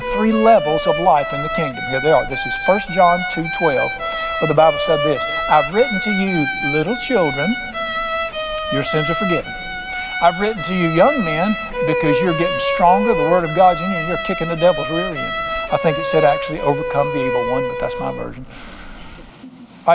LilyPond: \new Staff \with { instrumentName = "violin" } { \time 4/4 \tempo 4 = 105 b'8 cis''8 d''4 e''4 fis''4 | g''4 fis''4 g''4 e''4 | d''4 e''4 fis''4 g''4 | fis''4. e''4 dis''4 e''8~ |
e''8 fis''2 e''4.~ | e''8 b'4 cis''4 b'4 e''8~ | e''4. dis''4 e''4 cis''8~ | cis''4 b'2. | }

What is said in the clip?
three levels of life in the kingdom. Here they are. This is 1 John 2, 12, where the Bible said this I've written to you, little children, your sins are forgiven. I've written to you, young men, because you're getting stronger. The Word of God's in you, and you're kicking the devil's rear end. I think it said actually overcome the evil one, but that's my version. All